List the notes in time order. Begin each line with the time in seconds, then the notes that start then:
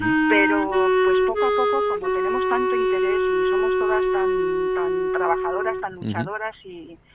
0.00 D#4
0.69 F#4
1.32 G#4
2.01 F#4